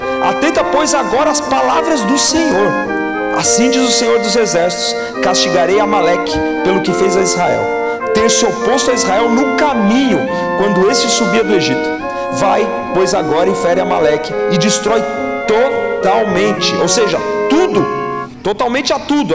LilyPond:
<<
  \new Staff \with { instrumentName = "trumpet" } { \time 4/4 \tempo 4 = 105 g''4 a''2 ais''4 | gis''4 g''4 f''2~ | f''4 dis''4 f''4 g''4 | f''2 c''4 d''8 e''8 |
f''4 g''4 a''4 f''4 | fis''4 gis''2 fis''4~ | fis''2 f''2 | dis''4 cis''8 ais'8 c''4 cis''4 | }
  \new Staff \with { instrumentName = "horn" } { \time 4/4 c''2 d''2 | c''4 ais'8 c''8 d''2~ | d''4 c''4 ais'2 | a'4 ais'4 c''4 ais'4 |
a'4 d''8 c''4. cis''8 d''8 | ais'4 cis''4. c''8 ais'4 | gis'8 ais'8 c''4 cis''2~ | cis''8 c''8 cis''4 gis'2 | }
  \new Staff \with { instrumentName = "trombone" } { \time 4/4 g'4 f'2 g'8 f'8 | dis'8 f'8 g'8 gis'8 ais'2~ | ais'4 g'4 f'4 dis'8 d'8 | c'4 d'4 f'2~ |
f'4. e'8 f'2 | dis'4 f'2 fis'8 f'8 | dis'4 gis'2 ais'4~ | ais'8 gis'16 fis'16 gis'8 fis'16 f'16 dis'4 f'4 | }
  \new Staff \with { instrumentName = "tuba" } { \time 4/4 c'4 f'8 e'8 d'8 c'8 ais4 | c'8 d'8 dis'4 ais2~ | ais4 c'4 d'4 dis'4 | f'4 ais4 a4 ais8 c'8 |
d'8 c'8 ais8 c'8 f4 ais4 | dis'4 cis'8 c'8 ais8 cis'8 dis'8 cis'8 | c'8 ais8 gis4 cis'8 c'8 ais8 gis8 | fis8 dis8 f8 fis8 gis4 cis4 | }
>>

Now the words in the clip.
Atenta, pois, agora as palavras do Senhor. Assim diz o Senhor dos Exércitos: Castigarei Amaleque pelo que fez a Israel, ter se oposto a Israel no caminho, quando este subia do Egito. Vai, pois agora infere Amaleque e destrói totalmente, ou seja, tudo, totalmente a tudo.